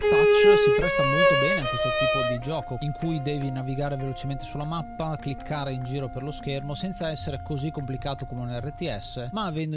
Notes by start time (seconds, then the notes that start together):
0.01 G#4
0.81 C#5
1.61 D#5
2.37 F5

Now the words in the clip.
touch si presta molto bene a questo tipo di gioco in cui devi navigare velocemente sulla mappa cliccare in giro per lo schermo senza essere così complicato come un RTS, ma avendo